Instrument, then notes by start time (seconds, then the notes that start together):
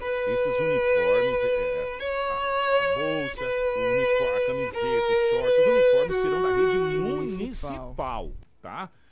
violin
0.00 B4
1.99 C#5
3.36 B4
4.74 A#4
5.41 B4
6.08 F#4